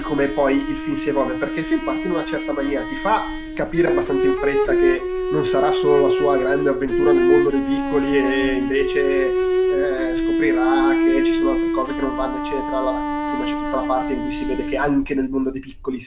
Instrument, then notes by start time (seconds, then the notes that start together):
viola
0.00 D#4
3.74 F4
4.07 F#4
4.37 G#4
4.68 F4
4.97 F#4
6.89 F4
7.49 C#4
8.75 F#4
9.97 E4
11.86 D4